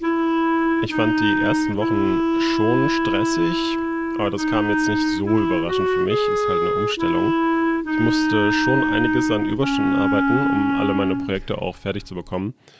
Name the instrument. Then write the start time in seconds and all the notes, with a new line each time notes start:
clarinet
0.00 E4
0.88 D#4
1.77 E4
4.35 D#4
5.23 E4
5.66 F#4
6.08 G#4
6.97 E4
7.83 D#4
9.58 C#4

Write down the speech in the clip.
Ich fand die ersten Wochen schon stressig, aber das kam jetzt nicht so überraschend für mich, ist halt eine Umstellung. Ich musste schon einiges an Überstunden arbeiten, um alle meine Projekte auch fertig zu bekommen.